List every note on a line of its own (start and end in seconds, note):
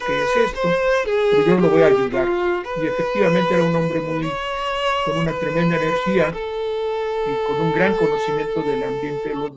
0.00 0.52 B4
0.55 1.05 C5
1.05 1.58 G#4
1.58 2.11 G4
2.12 2.64 F4
2.64 4.22 B4
4.22 5.27 C#5
5.27 6.32 B4
6.33 9.48 A4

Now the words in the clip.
qué es esto, pero yo lo voy a ayudar. Y efectivamente era un hombre muy, con una tremenda energía y con un gran conocimiento del ambiente de los